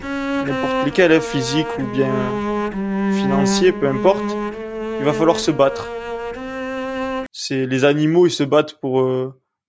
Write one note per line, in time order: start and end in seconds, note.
0.02 0.47 C#4
0.48 0.88 C4
0.88 1.79 A#3
1.81 2.71 G#3
2.73 3.64 G3
3.64 4.52 G#3
4.52 5.43 A3
5.43 6.34 A#3
6.34 7.25 C4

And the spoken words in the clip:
n'importe lesquels, hein, physique ou bien financier, peu importe, il va falloir se battre. C'est les animaux, ils se battent pour euh,